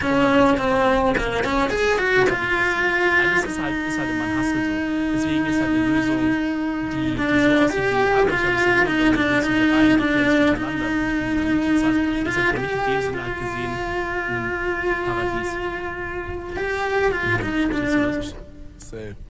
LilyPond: \new Staff \with { instrumentName = "cello" } { \time 4/4 \tempo 4 = 105 cis'4 c'4 ais8 cis'8 gis'8 fis'8 | f'2 dis'2~ | dis'1~ | dis'8 d'4 g'4 f'4 dis'8 |
d'8 dis'4 d'4 dis'4.~ | dis'4. f'8 g'4 f'4~ | f'1~ | f'4 g'4 f'8 dis'8 d'4 | }